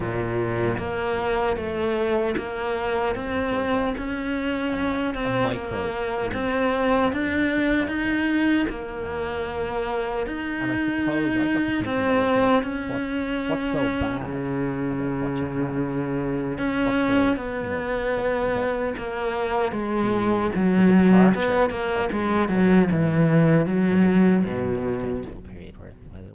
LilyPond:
\new Staff \with { instrumentName = "cello" } { \time 4/4 \tempo 4 = 76 ais,4 ais4 a4 ais4 | c'4 cis'4. c'8 ais4 | c'4 d'4 dis'4 ais4~ | ais4 dis'2 c'4 |
cis'2 cis2~ | cis4 cis'4 b2 | ais4 gis4 fis4 b8 ais8 | gis8 fis8 e4 fis4 b,4 | }